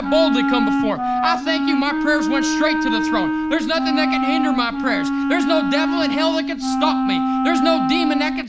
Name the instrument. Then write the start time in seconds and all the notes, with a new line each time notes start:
clarinet
0.00 C#4
0.94 B3
1.40 C#4
1.86 D#4
3.72 C4
4.70 C#4
6.57 C4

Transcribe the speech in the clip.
boldly come before him. I thank you, my prayers went straight to the throne. There's nothing that can hinder my prayers. There's no devil in hell that can stop me. There's no demon that can